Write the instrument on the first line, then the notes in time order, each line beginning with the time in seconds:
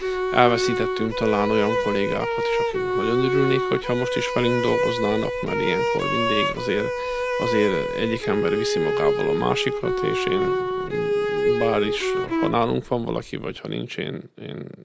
violin
0.00 F#4
1.10 B4
2.19 A#4
2.73 F#4
3.82 B4
5.46 A#4
5.99 C#5
6.56 B4
8.21 G#4
9.82 F#4
10.89 G#4
12.00 F#4
12.30 E4